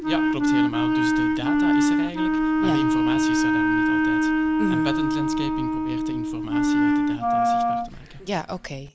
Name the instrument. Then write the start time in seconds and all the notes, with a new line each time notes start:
clarinet
0.00 D#4
0.36 D4
0.69 D#4
1.40 D4
2.13 D#4
6.48 D4
7.17 A#3